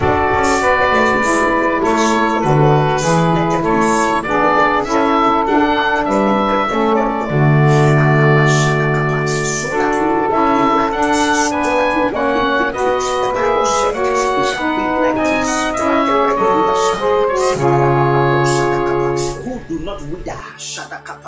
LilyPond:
<<
  \new Staff \with { instrumentName = "oboe" } { \time 4/4 \tempo 4 = 99 d''2. cis''4 | b'2 cis''4 d''4 | e''4 fis''4 e''4. d''8~ | d''1~ |
d''4 e''4 fis''4 gis''4 | fis''4 dis''4 e''4 fis''4~ | fis''4 gis''8 fis''8 e''4 dis''4~ | dis''8 cis''16 dis''16 cis''2. | }
  \new Staff \with { instrumentName = "saxophone" } { \time 4/4 a'4 b'2 a'4~ | a'4 gis'4 a'4 gis'4 | a'2 b'4 a'4 | fis'1 |
a'2. b'4 | cis''4 b'2 cis''4 | b'4 dis''4. cis''4. | c''4 gis'2. | }
  \new Staff \with { instrumentName = "saxophone" } { \time 4/4 fis'2 e'2 | fis'4 e'2 d'4 | e'4 d'2 cis'4 | a1 |
fis'4 e'4 d'2 | cis'4 fis'4 gis'4 fis'4 | dis'2 e'8 gis'8 a'4 | gis'8 fis'8 f'2. | }
  \new Staff \with { instrumentName = "double bass" } { \time 4/4 d'8 cis'8 b8 a8 gis4 a4 | d4 e4 a4 b4 | cis'4 d'4 g4 a4 | d1 |
d'4 cis'4 d'4 b4 | ais4 b4 ais8 gis8 ais4 | b4 c'4 cis'4 fis4 | gis4 cis2. | }
>>